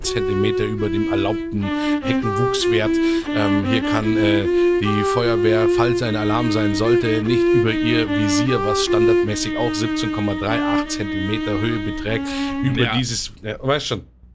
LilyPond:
\new Staff \with { instrumentName = "viola" } { \time 4/4 \tempo 4 = 149 fis'2 e'2 | d'4 c'8 g'4 f'8 e'4 | d'4 c'8 d'8 e'4 f'4 | g'4 f'2 dis'4~ |
dis'4 f'8 dis'8 f'4 dis'4 | d'4 g'4 f'4 dis'4~ | dis'2 d'4 dis'4~ | dis'2 cis'2 | }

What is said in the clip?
Zentimeter über dem erlaubten Heckenwuchswert. Ähm, hier kann äh, die Feuerwehr, falls ein Alarm sein sollte, nicht über ihr Visier, was standardmäßig auch 17,38 Zentimeter Höhe beträgt, über Ja. dieses, ja, weißt schon.